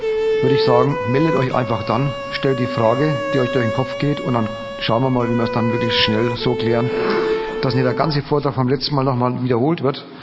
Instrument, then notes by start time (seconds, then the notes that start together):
violin
0.00 A4
0.89 B4
1.50 C#5
5.19 B4
6.38 A4